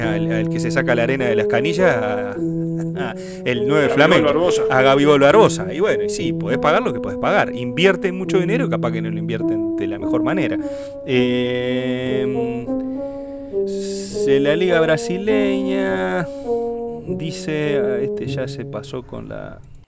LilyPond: \new Staff \with { instrumentName = "tuba" } { \time 4/4 \tempo 4 = 102 e2 gis4 b4 | e4 fis4 gis8 ais8 b8 a8 | gis8 fis8 e8 fis8 gis8 e8 b4~ | b2 e2 |
e'4 dis'4 cis'4 b4~ | b8 gis8 ais8 c'8 cis'4 g4 | gis4 ais4 c'4 cis'4 | ais4 fis4 gis4 cis4 | }